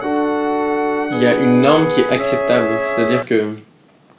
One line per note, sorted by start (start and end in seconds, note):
0.00 1.62 D4
0.00 1.10 F#4
0.00 1.10 A4
0.00 2.14 F#5
1.10 3.23 G#4
1.10 2.17 B4
1.63 2.16 B3
2.16 3.23 C#4
2.16 3.23 C#5
2.16 3.23 E5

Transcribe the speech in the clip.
Il y a une norme qui est acceptable. C'est-à-dire que